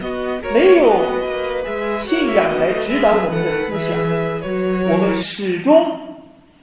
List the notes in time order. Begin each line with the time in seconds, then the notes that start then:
0.00 B3 F#4 D#5
0.40 A#3 F#4 A#4 C#5
0.63 C#5
0.82 B3 B4 D#5
1.24 A#3
1.62 G#3 G#4 E5
2.04 A#3 F#4 C#5 F#5
2.27 E5
2.48 B3 B4 D#5
2.69 A3
2.87 G#3 G#4 E5
3.11 F#3
3.27 E3 A4 F#5
3.49 D#3
3.70 E3 G#4 E5
4.41 F#3 F#4 C#5
4.83 A#4
5.05 E4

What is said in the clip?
没有信仰来指导我们的思想。我们始终